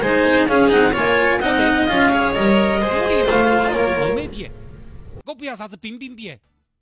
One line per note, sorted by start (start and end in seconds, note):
0.00 0.47 G#3
0.00 0.48 D#4
0.00 0.47 C5
0.00 0.47 G#5
0.47 0.71 C#4
0.47 0.68 C#4
0.47 0.92 G#4
0.47 0.70 F5
0.68 0.94 C4
0.68 0.91 D#4
0.68 0.94 F#5
0.92 1.41 A#3
0.92 1.40 F4
0.92 1.38 C#5
0.92 1.40 G#5
1.40 1.88 C4
1.40 1.88 D#4
1.40 2.09 D#5
1.40 1.86 F#5
1.86 2.35 C#4
1.86 2.11 F4
1.86 2.32 F5
2.09 2.35 G#4
2.09 2.79 C#5
2.33 2.81 G3
2.33 2.81 A#4
2.33 3.26 D#5
2.80 3.27 G#3
2.80 3.25 G#4
2.80 3.73 C5
3.25 3.71 A3
3.25 4.19 F4
3.25 3.71 F5
3.71 4.18 A#3
3.71 4.21 A#4
3.71 4.18 C#5